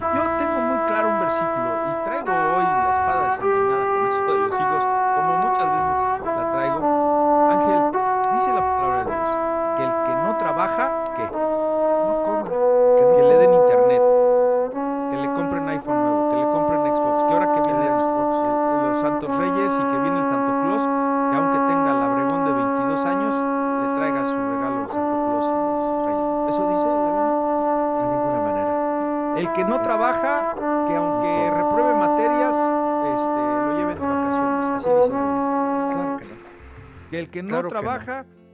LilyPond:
\new Staff \with { instrumentName = "trombone" } { \time 4/4 \tempo 4 = 53 e'2 fis'4 g'4 | fis'4. e'8 d'4 fis'4 | e'2 dis'4 b4~ | b4 cis'4 d'2~ |
d'4 cis'2.~ | cis'2 d'2~ | d'2 e'4 d'4~ | d'2 cis'8. b16 cis'4 | }